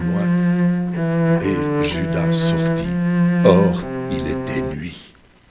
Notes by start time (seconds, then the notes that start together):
0.00 F3
0.96 E3
1.43 D3
1.93 E3
2.84 F3
3.81 C3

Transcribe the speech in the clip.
loin? Et Judas sortit. Or, il était nuit.